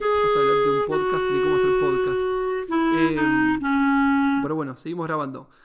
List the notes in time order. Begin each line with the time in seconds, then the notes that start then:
0.00 G#4
0.88 F#4
2.68 E4
3.13 D#4
3.60 C#4